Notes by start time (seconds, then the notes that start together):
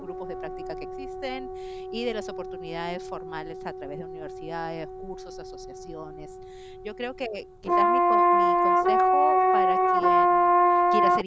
0.00 F#4
7.67 F4
8.84 F#4
10.02 F4